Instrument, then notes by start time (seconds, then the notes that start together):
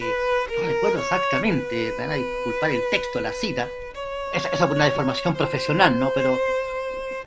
violin
0.00 B4
0.48 A#4
0.96 C#5
1.44 B4
3.94 C#5
5.34 C5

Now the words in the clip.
no recuerdo exactamente, me van a disculpar el texto, la cita, esa, es una deformación profesional, ¿no? Pero